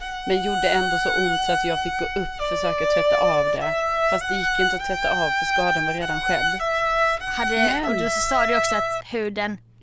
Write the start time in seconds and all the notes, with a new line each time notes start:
0.00 F#5
2.39 D5
3.61 E5
4.21 F#5
4.79 G5
6.02 F#5
6.59 E5
7.20 F#5
7.83 E5